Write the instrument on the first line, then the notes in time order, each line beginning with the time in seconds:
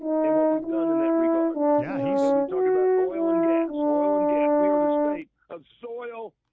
horn
0.00 D#4
0.62 E4
1.54 D4
1.87 C#4
2.48 F#4
3.09 E4
3.68 D4